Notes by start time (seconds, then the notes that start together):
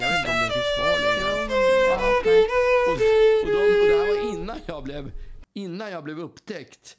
0.00 F5
0.25 E5
0.49 D5
1.48 C5
1.98 B4
2.23 A4
2.48 B4
2.98 A4
3.45 G#4